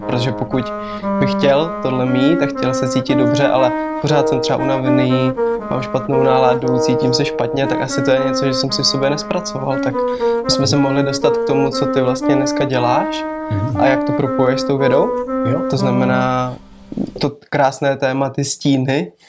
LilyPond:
\new Staff \with { instrumentName = "bassoon" } { \time 4/4 \tempo 4 = 118 gis,4 gis4 g4 gis4 | cis'4 c'4 d'4 dis'4 | dis4 dis'8 d'8 c'8 ais8 gis4 | ais4 dis2 dis'8 cis'8 |
c'4 gis2 cis'8 b8 | ais8 c'8 cis'4 ais4 c'4 | d'4 dis'2 d'4 | c'4 b4 c'4 g4 | }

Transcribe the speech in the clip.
protože pokud bych chtěl tohle mít a chtěl se cítit dobře, ale pořád jsem třeba unavený, mám špatnou náladu, cítím se špatně, tak asi to je něco, že jsem si v sobě nespracoval. Tak bychom se mohli dostat k tomu, co ty vlastně dneska děláš a jak to propoješ s tou vědou. Jo? To znamená, to krásné téma, ty stíny,